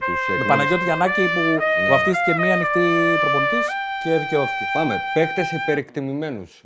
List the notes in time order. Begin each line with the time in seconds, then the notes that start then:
0.01 C5
1.05 D5
1.59 D#5
2.13 F5
2.38 D#5
2.63 D5
3.68 G5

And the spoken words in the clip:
Τους Με εκνεύρισε. Παναγιώτη Γιαννάκη που Ναι. βαφτίστηκε μία ανοιχτή προπονητής και δικαιώθηκε. Πάμε. Παίκτες υπερεκτιμημένους.